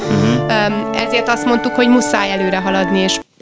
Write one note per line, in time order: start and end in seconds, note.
0.00 0.66 D3
0.00 0.67 A3
0.00 0.65 F4
0.00 0.65 D5
0.66 1.31 A3
0.66 1.31 C#4
0.66 3.22 A4
0.66 1.30 E5
1.30 2.60 D4
1.30 2.27 F#5
2.29 2.58 G5
2.58 3.22 C#4
2.58 3.22 E4
2.58 3.22 A5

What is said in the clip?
Uh-huh. Ezért azt mondtuk, hogy muszáj előre haladni, és